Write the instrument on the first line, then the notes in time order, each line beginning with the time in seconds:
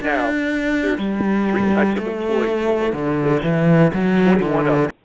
cello
0.00 D4
0.97 G3
1.98 A3
2.92 D3
3.42 E3
3.93 F#3
4.39 D3